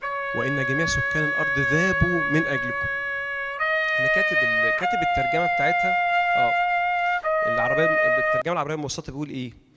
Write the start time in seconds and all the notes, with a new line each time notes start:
0.02 C#5
3.59 D#5
4.81 F5
7.23 D#5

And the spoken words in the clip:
وإن جميع سكان الأرض ذابوا من أجلكم. أنا كاتب كاتب الترجمة بتاعتها آه العربية بالترجمه العربية المبسطه بيقول إيه؟